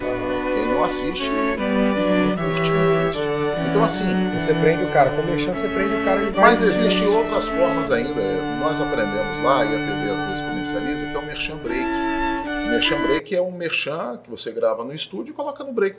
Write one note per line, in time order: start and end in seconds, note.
0.00 1.18 B3
0.00 1.17 D4
0.00 1.56 F#4
0.00 1.16 B4
1.17 1.58 A3
1.17 1.57 C#4
1.17 1.57 C#5
1.56 1.97 G3
1.56 1.95 B3
1.56 2.35 B4
1.56 2.36 D5
1.95 2.36 F#3
1.95 2.35 D4
2.36 3.13 E3
2.36 3.15 G4
2.36 3.13 C#5
2.36 3.15 E5
3.13 3.52 D3
3.13 3.54 A4
3.13 3.92 D5
3.13 5.53 F#5
3.56 3.93 E3
3.56 3.90 C#4
3.90 4.32 F#3
3.90 5.48 D4
3.90 13.19 A4
4.34 4.73 E3
4.74 5.53 D3
5.52 6.32 A3
5.52 6.31 C#4
5.52 6.32 E5
6.32 7.11 F#3
6.32 7.49 D4
6.32 7.12 D5
7.12 7.91 A3
7.12 7.89 E5
7.49 7.89 C#4
7.89 11.65 D3
7.89 11.64 D4
7.89 11.64 F#5
11.64 12.44 C#4
11.64 12.43 E4
11.64 12.46 A5
12.43 12.82 D4
12.43 13.19 D4
12.43 12.84 F#5
12.84 13.19 E4
12.84 13.19 B5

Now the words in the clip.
Uhum. Quem não assiste, não, não, não curte muito isso. Então, assim. Você prende o cara. Com o merchan, você prende o cara, ele vai. Mas existem outras formas ainda. Nós aprendemos lá, e a TV às vezes comercializa, que é o merchan break. O merchan break é um merchan que você grava no estúdio e coloca no break